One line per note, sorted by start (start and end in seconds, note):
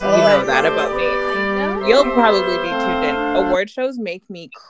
0.00 0.44 G3
0.00 2.69 G4
0.00 0.44 B4
0.00 1.80 D5
0.46 0.90 A3
0.46 0.88 C5
0.88 1.33 B3
0.88 1.77 D5
1.33 1.78 G3
1.79 2.24 C4
1.79 3.55 C5
1.79 2.65 E5
2.24 2.68 B3
2.65 3.55 A3
2.65 3.14 C4
2.65 3.54 F5
3.14 3.55 D4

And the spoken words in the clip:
You Oh, know I that about me. I know. You'll probably be tuned in. Award shows make me